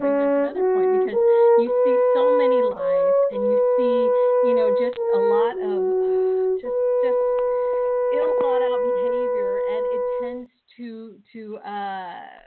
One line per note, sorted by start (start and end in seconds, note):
0.00 0.53 C#4
0.55 1.10 F#4
1.12 1.66 A#4
1.66 2.76 B4
2.76 3.31 C#5
3.32 4.96 B4
4.96 5.51 A#4
5.52 6.62 F#4
6.63 10.46 B4